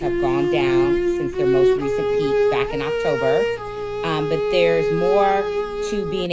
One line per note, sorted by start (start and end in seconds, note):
0.00 1.33 F4
1.33 1.77 F#4
1.80 2.68 G#4
2.68 3.57 A#4
3.57 6.26 G#4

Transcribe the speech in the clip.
have gone down since their most recent peak back in October. Um, but there's more to being